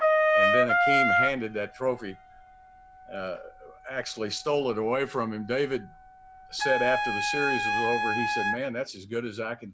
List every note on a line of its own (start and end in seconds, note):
0.00 0.66 D#5
0.68 1.32 F5
1.32 6.59 F#5
6.59 8.57 G#5